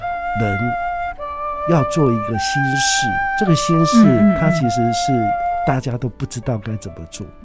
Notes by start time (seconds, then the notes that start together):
0.00 F5
1.17 D5
2.32 G5
3.46 D5
4.03 E5
4.62 F5